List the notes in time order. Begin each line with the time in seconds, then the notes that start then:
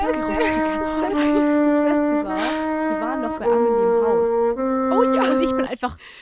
0.00 D#4
1.11 D4
2.27 D#4
3.43 A#3
4.55 C4